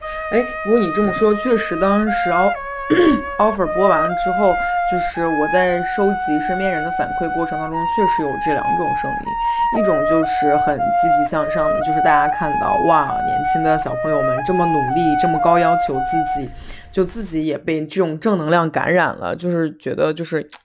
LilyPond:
\new Staff \with { instrumentName = "flute" } { \time 4/4 \tempo 4 = 117 dis''1 | f''4 cis''2 dis''4 | f''2 gis''4 fis''4~ | fis''2. ais''4 |
gis''2 ais''4 dis''4 | fis''4 f''4 dis''4 fis''4 | gis''4. fis''4. dis''4 | gis''4 fis''4 f''4 fis''4 | }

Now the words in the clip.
哎，不过你这么说，确实当时哦。offer 播完了之后，就是我在收集身边人的反馈过程当中，确实有这两种声音。一种就是很积极向上的，就是大家看到哇，年轻的小朋友们这么努力，这么高要求自己，就自己也被这种正能量感染了，就是觉得就是。